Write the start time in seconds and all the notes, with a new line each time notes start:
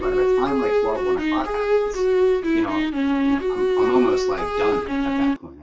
0.00 F#4
0.46 G#4
0.95 F#4
1.18 D#4
1.44 G#4
1.94 F#4
2.43 E4
2.68 D#4
2.92 C#4
3.40 F#4
4.37 G#4
4.87 C#4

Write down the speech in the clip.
But by the time like 12, 1 o'clock happens, you know, you know, I'm, I'm almost like done at that point.